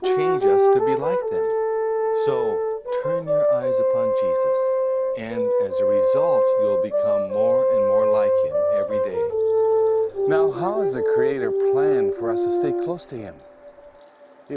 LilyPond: \new Staff \with { instrumentName = "horn" } { \time 4/4 \tempo 4 = 148 fis'4 g'4 a'8 b'8 a'4~ | a'2. b'8 c''8 | d''4 c''2.~ | c''4 b'4 c''2~ |
c''4 d''4 c''2~ | c''4 d''4 c''8 ais'8 a'4~ | a'4 g'4 f'8 g'8 a'4 | g'2 f'2 | }